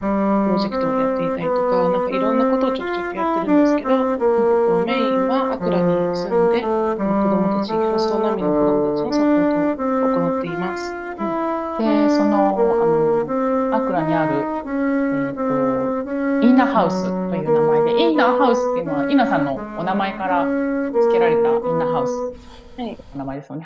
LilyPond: \new Staff \with { instrumentName = "bassoon" } { \time 4/4 \tempo 4 = 86 g4 c'4 b4 c'4 | f'8 e'8 d'8 c'8 ais4 c'4 | f4 ais8 a8 g4 a4 | d4 d'4 c'4 f'4 |
e'4 d'4 ais4 c'4 | dis'4 cis'4 c'4 cis'4 | fis4 ais4 b4 cis'4 | gis4 cis'4 ais4 b4 | }